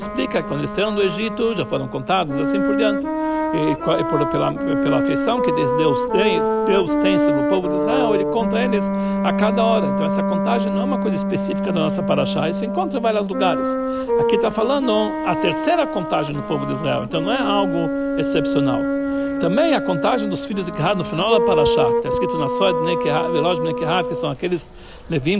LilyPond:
\new Staff \with { instrumentName = "bassoon" } { \time 4/4 \tempo 4 = 79 gis2. cis'4 | dis'4 e'4 cis'4 b4 | a4 d'4 d4 g4~ | g1~ |
g4. c'4 ais8 gis8 dis'8~ | dis'4. gis4 cis'4.~ | cis'2. gis4 | ais4 b2. | }